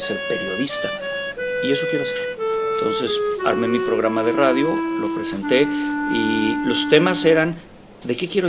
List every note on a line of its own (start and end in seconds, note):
0.00 0.67 C#5
0.68 1.00 D5
1.00 1.34 C#5
1.36 2.37 B4
2.37 3.04 A4
3.04 3.37 G#4
3.37 4.02 F#4
4.02 5.37 E4
5.40 7.42 D4